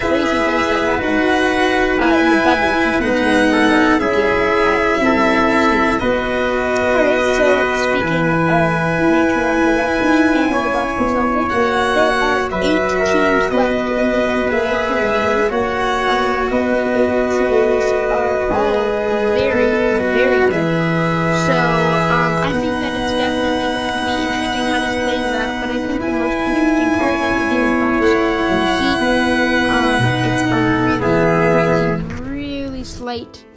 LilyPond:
<<
  \new Staff \with { instrumentName = "violin" } { \time 4/4 \tempo 4 = 60 e''4 fis''4 gis''4 fis''4 | e''2 dis''2 | gis''2.~ gis''8 fis''8~ | fis''8 e''4 dis''4 e''4 fis''8~ |
fis''8 dis''2.~ dis''8~ | dis''8 e''2 fis''4.~ | fis''2 gis''2 | fis''2. e''4 | }
  \new Staff \with { instrumentName = "trumpet" } { \time 4/4 b'2.~ b'8 a'8 | gis'4 a'4 b'2~ | b'2~ b'8 cis''4.~ | cis''8 b'8 ais'8 b'2 cis''8~ |
cis''8 b'2.~ b'8~ | b'1~ | b'2. cis''4~ | cis''4 b'4. a'8 gis'4 | }
  \new Staff \with { instrumentName = "cello" } { \time 4/4 gis'4 fis'4 e'4 dis'4 | e'2 fis'2 | e'2.~ e'8 fis'8~ | fis'2~ fis'8 gis'4 fis'8~ |
fis'2~ fis'8 gis'4 a'8 | fis'8 gis'2 dis'4.~ | dis'2 e'2~ | e'2 dis'4 b4 | }
  \new Staff \with { instrumentName = "tuba" } { \time 4/4 e'4 dis'4 e'4 b4 | cis'4 c'4 b2 | e4 e'4 dis'8 cis'8 b8 ais8~ | ais8 fis4 b4 ais8 gis8 ais8~ |
ais8 b4 a4 gis4 b8~ | b8 e2 b4.~ | b2 e'8 dis'8 cis'8 b8 | a8 fis8 b4 b,4 e4 | }
>>